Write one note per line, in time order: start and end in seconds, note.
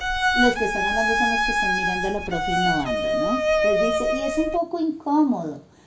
0.00 0.55 F#5
0.55 2.28 G#5
2.31 2.85 F#5
2.85 4.58 D#5